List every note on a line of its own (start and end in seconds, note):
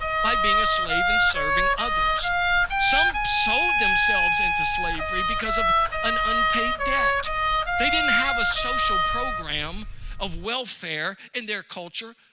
0.00 0.88 D#5
0.88 1.33 F5
1.34 1.77 C#5
1.77 2.21 D#5
2.22 2.67 F5
2.69 3.13 G5
3.13 4.98 G#5
4.98 5.43 D#5
5.43 5.88 E5
5.91 6.78 D#5
6.78 7.23 C#5
7.24 7.65 D#5
7.65 8.54 F5
8.55 9.43 D#5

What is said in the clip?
by being a slave and serving others. Some sold themselves into slavery because of an unpaid debt. They didn't have a social program of welfare in their culture.